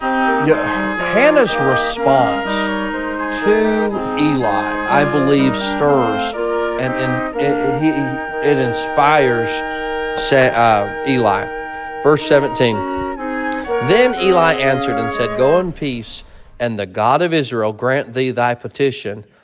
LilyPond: <<
  \new Staff \with { instrumentName = "flute" } { \time 4/4 \tempo 4 = 123 g'4 c''4 d''4 dis''4 | f''4 dis''8 cis''8 c''4 ais'4 | gis'4 c''4 d''4 dis''8 g''8 | f''4 d''4 dis''4 f''4 |
g''1~ | g''1~ | g''4 ais''2 gis''4 | fis''2 f''4 dis''4 | }
  \new Staff \with { instrumentName = "oboe" } { \time 4/4 dis'4 gis'2 g'4 | ais'2~ ais'8 gis'4 g'8 | dis'4 gis'2 ais'4 | c''4 ais'4 g'4 ais'4~ |
ais'1~ | ais'1~ | ais'2. gis'4 | cis''4 dis''4. cis''4 c''8 | }
  \new Staff \with { instrumentName = "clarinet" } { \time 4/4 c'4 dis'4 f'4 ais4 | cis'4 dis'2. | c'4 dis'4 f'4 dis'8 d'8 | c'4 f'4 dis'4 d'4 |
dis'1~ | dis'1~ | dis'2 fis'4 dis'4 | ais'4 gis'2. | }
  \new Staff \with { instrumentName = "bassoon" } { \time 4/4 c'8 ais8 gis8 g8 f4 dis4 | ais8 gis8 g4 gis4 dis4 | gis,4 gis4 g8 f8 g4 | a4 ais4 c'4 ais4 |
dis'4 dis2.~ | dis1~ | dis4 dis'4 cis'4 c'4 | ais4 c'4 cis'4 gis4 | }
>>